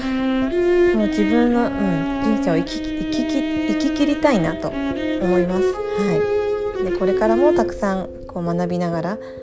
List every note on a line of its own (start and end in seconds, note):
0.00 0.51 C4
0.51 0.98 F4
0.98 1.48 D#4
1.53 2.66 C#4
2.66 4.69 D#4
4.72 4.96 C#4
4.96 5.21 D#4
5.21 5.47 F4
5.50 5.73 F#4
5.73 6.74 G#4
6.74 6.87 F#4
6.88 6.98 F4
6.98 7.23 F#4
7.23 7.74 F4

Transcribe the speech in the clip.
そう自分の、うん、人生を生き生きき生き切りたいなと思います。はい、でこれからもたくさんこう学びながら